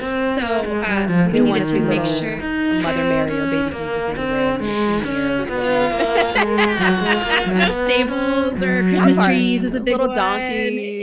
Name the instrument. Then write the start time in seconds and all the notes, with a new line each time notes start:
cello
0.00 C4
0.42 A#3
0.65 G#3
0.87 G3
1.08 F3
1.30 D#3
2.40 D#4
2.84 C4
3.28 C#4
3.71 A#3
4.16 C4
4.59 G#3
5.03 C#4
5.48 B3
5.91 A#3
6.34 G#3
6.78 F#3
7.00 G#3
7.22 A#3
7.45 F#3
7.66 B3
8.08 C#4
8.57 F#3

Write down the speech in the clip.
So um, You we didn't wanna see make little sure. Mother Mary or Baby Jesus anywhere n- near what you No, were doing. no, no, no stables or Christmas trees is a big little donkeys.